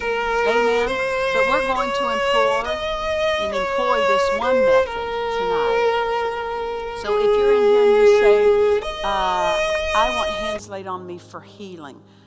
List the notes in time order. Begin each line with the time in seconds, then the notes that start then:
0.00 A#4
0.86 C5
1.75 C#5
2.65 D#5
3.52 C#5
4.42 C5
4.86 A#4
7.05 G#4
8.82 D#5